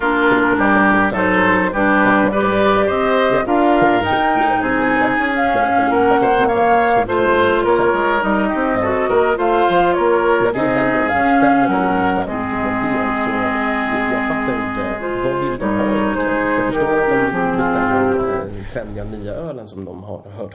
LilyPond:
<<
  \new Staff \with { instrumentName = "flute" } { \time 4/4 \tempo 4 = 104 ais'2 c''4 b'4 | d''4 dis''4 f''4 g''4 | gis''4~ gis''16 f''4 fis''4 f''8.~ | f''16 c''4 cis''4 dis''4.~ dis''16~ |
dis''16 f''4 cis''4 dis''4 f''8.~ | f''16 fis''4 dis''2~ dis''8.~ | dis''2 c''4 cis''4 | c''4 ais'4 gis'4 g'4 | }
  \new Staff \with { instrumentName = "oboe" } { \time 4/4 f'4 g'4 a'4 g'4 | b'4 c''4 ais'2 | gis'2~ gis'16 ais'8 c''8 cis''8.~ | cis''16 c''4 ais'4. g'8 a'8 ais'16~ |
ais'16 c''4 ais'4 gis'4.~ gis'16~ | gis'16 ais'4 gis'2~ gis'8.~ | gis'2. ais'4 | gis'4 g'4. f'4 e'8 | }
  \new Staff \with { instrumentName = "clarinet" } { \time 4/4 d'2 dis'4 d'4 | g'2 f'4 dis'4~ | dis'4~ dis'16 cis'4.~ cis'16 c'16 ais8.~ | ais16 f'2 dis'4 fis'8.~ |
fis'16 f'2 dis'4 cis'8.~ | cis'4~ cis'16 c'2~ c'8.~ | c'2 f'4 dis'4~ | dis'4. cis'8 c'2 | }
  \new Staff \with { instrumentName = "bassoon" } { \time 4/4 ais4 g4 fis4 g4~ | g4 c'4 d'4 dis'4 | c'4 cis'4~ cis'16 ais4.~ ais16~ | ais16 a4 ais8 gis8 g8 c'4 ais16~ |
ais16 a8 f8 ais4 c'4 cis'8.~ | cis'16 fis4 gis2~ gis8.~ | gis2. g4 | gis4 dis4 f4 c4 | }
>>